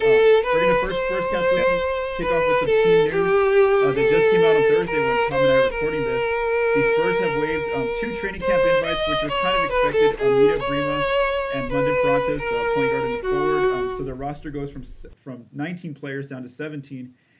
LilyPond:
\new Staff \with { instrumentName = "violin" } { \time 4/4 \tempo 4 = 136 a'4 b'4 c''2~ | c''4 b'4 a'4 g'4~ | g'4 a'2 ais'4 | c''4 ais'2.~ |
ais'2. c''4 | dis''4 cis''4 b'8 a'8 gis'4 | cis''2~ cis''8 b'4. | ais'2 fis'2 | }